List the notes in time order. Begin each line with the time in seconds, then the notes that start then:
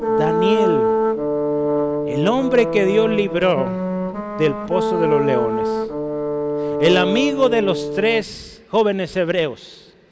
0.00 A3
1.14 D3
2.36 E3
3.54 F#3
4.12 G#3
4.68 A3
5.88 D3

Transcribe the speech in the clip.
Daniel, el hombre que Dios libró del pozo de los leones, el amigo de los tres jóvenes hebreos